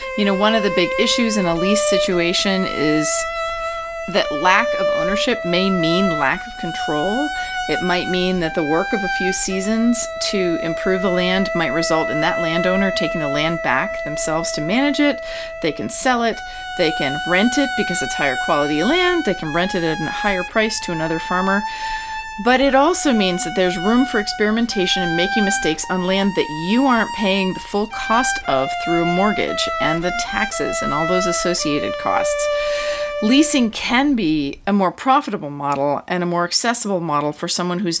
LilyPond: \new Staff \with { instrumentName = "violin" } { \time 4/4 \tempo 4 = 57 c''4. d''8 e''2 | d''4 e''4 fis''2 | g''4 e''2.~ | e''2.~ e''8 fis''8~ |
fis''2~ fis''8 gis''4 a''8~ | a''4. fis''2 g''8~ | g''8 ais''2 g''8 f''4 | e''8 f''16 g''16 e''4 d''2 | }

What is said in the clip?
You know, one of the big issues in a lease situation is that lack of ownership may mean lack of control. It might mean that the work of a few seasons to improve the land might result in that landowner taking the land back themselves to manage it. They can sell it, they can rent it because it's higher quality land, they can rent it at a higher price to another farmer. But it also means that there's room for experimentation and making mistakes on land that you aren't paying the full cost of through a mortgage and the taxes and all those associated costs leasing can be a more profitable model and a more accessible model for someone who's